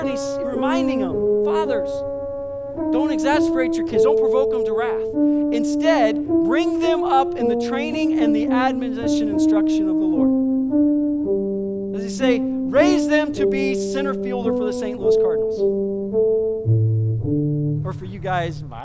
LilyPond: \new Staff \with { instrumentName = "tuba" } { \time 4/4 \tempo 4 = 108 cis'4 c'4 gis4 cis'4~ | cis'4 dis'4 e'4 a4~ | a4~ a16 d'2 e'8.~ | e'16 f'4 ais4 dis'8 d'8 c'8.~ |
c'16 d'8 dis'4. c'4 d'8.~ | d'16 g4.~ g16 c'4 d'4 | g2 b4 a4 | g4 a4 a,4 d4 | }